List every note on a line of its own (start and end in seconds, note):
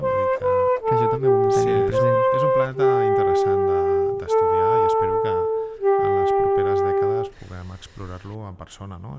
0.00 0.38 C5
0.40 0.79 B4
0.80 1.17 A4
1.17 1.91 G4
1.91 2.68 C5
2.73 4.24 G4
4.24 5.78 A4
5.78 7.31 G4